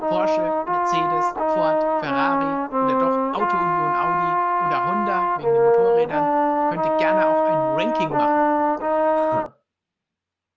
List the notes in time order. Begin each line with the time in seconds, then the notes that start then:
0.00 D#4
0.66 F4
1.39 D#4
2.05 C#4
2.70 C4
3.39 F4
5.41 A#3
6.09 D4
6.75 D#4
8.12 D4
8.80 D#4